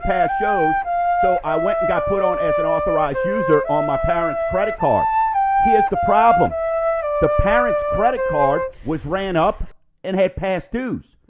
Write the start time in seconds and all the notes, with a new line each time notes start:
0.00 F5
0.27 G5
0.84 F5
1.45 E5
1.95 D5
3.13 C5
3.64 E5
4.78 A5
5.33 G5
5.93 F5
6.49 E5
7.02 D5
8.16 C5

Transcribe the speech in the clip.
past shows. So I went and got put on as an authorized user on my parents' credit card. Here's the problem the parents' credit card was ran up and had past dues.